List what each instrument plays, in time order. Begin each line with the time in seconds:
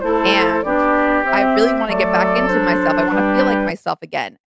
0.00 bassoon A3, clarinet E4, oboe A4, flute C5
0.62 bassoon B3, clarinet D4, oboe G4, flute D5
1.23 bassoon C4, clarinet C4, flute E5
1.85 bassoon F#3, clarinet A3, oboe A4, flute D5
2.47 clarinet D4, flute C5
3.09 bassoon G3, oboe G4, flute B4